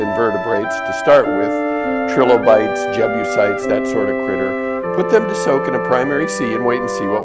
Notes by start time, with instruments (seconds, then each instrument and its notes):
0.00 tuba C#4, trombone E4, horn E5, trumpet A5
0.62 trumpet G5
1.22 tuba D4, trombone A4, horn D5, trumpet F5
1.83 tuba C4
2.41 tuba B3, trombone G4, trumpet G5
3.00 trumpet F5
3.61 tuba C4, horn C5, trumpet E5
4.82 tuba F3, trombone A4, trumpet D5
6.02 tuba G3, trombone G4, horn B4
6.62 trombone F4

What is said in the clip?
invertebrates to start with trilobites, jebusites, that sort of critter. Put them to soak in a primary sea and wait and see what